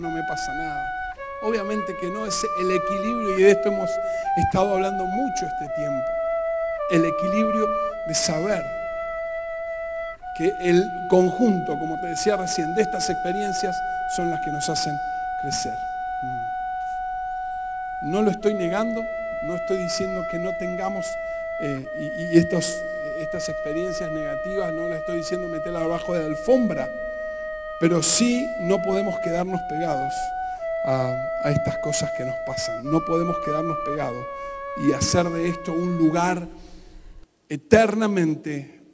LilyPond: \new Staff \with { instrumentName = "flute" } { \time 4/4 \tempo 4 = 53 fis''4 cis''4 d''4 e''8. g''16 | fis''4 e''4 d''4 e''4~ | e''4 fis''2.~ | fis''1~ |
fis''16 e''2. dis''8.~ | dis''1~ | dis''4 e''4 fis''4 e''4~ | e''4 d''4 cis''2 | }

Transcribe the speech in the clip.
no me pasa nada. Obviamente que no, es el equilibrio, y de esto hemos estado hablando mucho este tiempo. El equilibrio de saber que el conjunto, como te decía recién, de estas experiencias son las que nos hacen crecer. Mm. No lo estoy negando, no estoy diciendo que no tengamos eh, y, estas experiencias negativas, no las estoy diciendo meterlas abajo de la alfombra, pero sí no podemos quedarnos pegados a, estas cosas que nos pasan, no podemos quedarnos pegados y hacer de esto un lugar eternamente